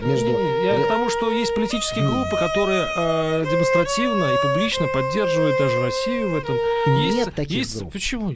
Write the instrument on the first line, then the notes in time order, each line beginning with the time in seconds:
violin
0.00 A#4
1.69 D#5
3.44 C5
3.85 C#5
4.72 C5
6.43 A#4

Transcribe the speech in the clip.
Между... Не, не, я Ре... к тому, что есть политические группы, которые э, демонстративно и публично поддерживают даже Россию в этом. Нет есть, таких есть... групп. Почему?